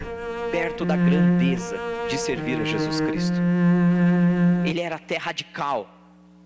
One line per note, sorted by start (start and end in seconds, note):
0.02 0.79 A#3
0.79 1.57 F3
1.57 2.36 A#3
2.36 3.15 D#3
3.15 4.72 F3